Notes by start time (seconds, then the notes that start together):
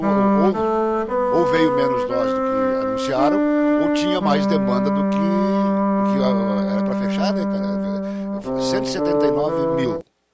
0.01 G3
0.53 A3
1.08 B3
2.08 C4
3.16 D4
4.19 G3
8.43 C3
8.95 D3
9.45 E3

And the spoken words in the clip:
ou, ou veio menos dose do que anunciaram, ou tinha mais demanda do que. Porque era para fechar, né, cara? 179 mil,